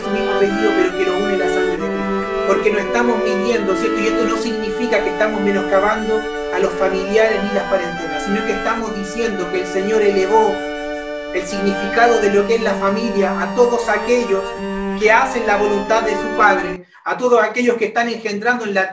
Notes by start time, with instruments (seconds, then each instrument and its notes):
0.00 cello B3, viola G4, violin D5 G5
0.46 cello C#4, viola E4, violin E5
0.88 cello D4, viola F#4, violin D5 F#5
1.35 violin A4
1.78 cello G3, viola G4, violin B4 E5
2.25 cello A3
2.66 cello B3, viola F#4, violin D5
3.53 cello C#4, viola E4, violin A4 E5
4.43 viola D4, cello D4, violin F#5
6.21 viola A4, violin D5
6.66 cello C#4
7.05 cello B3, viola B4, violin G5
7.95 cello C#4, viola A4, violin E5
8.84 cello D4, violin D5 F#5
11.46 cello A#3, viola D4, violin G5
11.94 cello A3
12.37 cello G3, viola G4, violin A#5
13.70 cello A3
14.12 cello A#3
14.58 cello G3
15.02 cello C4, violin D#5 A5
15.86 cello D4, viola F#4, violin D5